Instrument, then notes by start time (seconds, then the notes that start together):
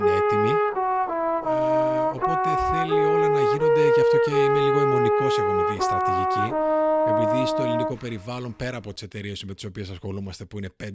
trombone
0.00 G#4
0.75 F#4
1.08 E4
1.43 D#4
2.20 F#4
2.88 G#4
3.59 A#4
4.31 G#4
5.79 F#4
6.49 D#4